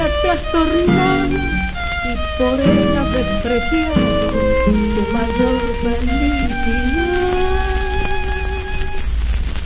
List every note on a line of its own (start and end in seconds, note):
0.00 0.40 D5
0.43 0.86 D#5
0.86 1.29 F5
1.30 1.73 G5
1.73 2.15 F5
2.15 2.58 D#5
2.60 3.00 D5
3.00 3.43 D#5
3.46 3.89 F5
3.89 4.32 D5
4.32 4.71 C5
4.71 6.01 A#4
6.06 6.48 F5
6.48 7.33 G5
7.33 9.05 G#5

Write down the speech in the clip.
ha trastornado y por él has despreciado tu mayor felicidad.